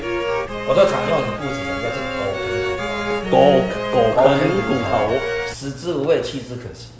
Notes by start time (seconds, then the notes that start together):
0.00 A#3 F4 A#4 C#5
0.27 G4
0.47 G#3 G#4 C5 D#5
1.38 C#4 C#5 F5
1.88 C4
2.32 A#3 F#4 F#5
2.76 G#3 G#4 F5
3.22 F#3 A#4 D#5
3.70 G#3 G#4 C5
4.12 C#3
4.18 C#5 F5
4.63 C#4
4.83 C4
5.08 A#3 A#4 F#5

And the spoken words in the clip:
我就常用一个故事讲，叫做狗啃骨头了。狗狗啃骨头，食之无味，弃之可惜。